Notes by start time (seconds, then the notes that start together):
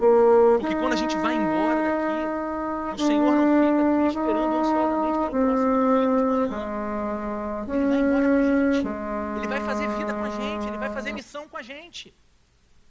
0.00 A#3
0.61 D#4
2.97 D4
4.13 D#4
5.31 C4
6.49 G#3
7.66 C#4
8.83 G#3